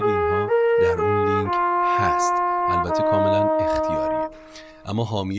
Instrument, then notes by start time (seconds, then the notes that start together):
trombone
0.00 G#4
0.48 A#4
0.96 G#4
1.45 F4
2.87 D#4